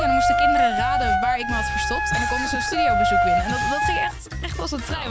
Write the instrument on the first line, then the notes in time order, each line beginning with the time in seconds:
flute
0.00 F5
0.68 F#5
1.39 G#5
2.73 F5
3.42 G#5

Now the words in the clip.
En dan moesten kinderen raden waar ik me had verstopt. En dan konden ze een studiobezoek winnen. En dat, dat ging echt, echt als een trein.